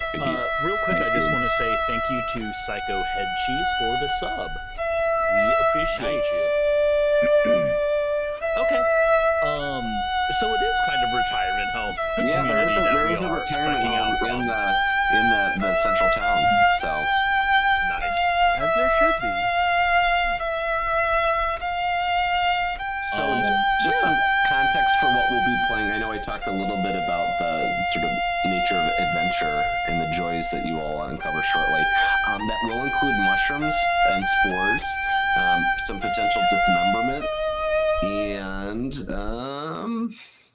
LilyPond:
\new Staff \with { instrumentName = "violin" } { \time 4/4 \tempo 4 = 50 e''2 fis''2 | e''4 d''2 e''4 | fis''2 e''4 fis''4 | g''4 e''8 f''8 g''4 f''8 e''8 |
f''4 e''4 f''4 g''4~ | g''2 f''2~ | f''2 g''4 ais''16 g''8. | f''8 g''16 gis''16 g''4 f''4 dis''4 | }